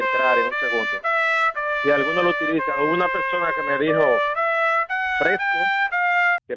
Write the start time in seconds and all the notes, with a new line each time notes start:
0.00 C5
0.50 D5
1.03 E5
1.55 D5
2.58 C5
3.86 D5
4.35 E5
4.88 F#5
5.38 G5
5.91 F5